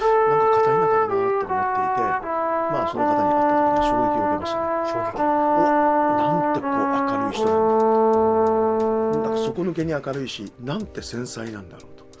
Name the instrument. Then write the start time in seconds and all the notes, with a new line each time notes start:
trombone
0.00 A4
1.08 G4
1.48 F#4
2.22 E4
2.97 D4
4.40 E4
5.17 D4
6.60 C#4
7.35 A3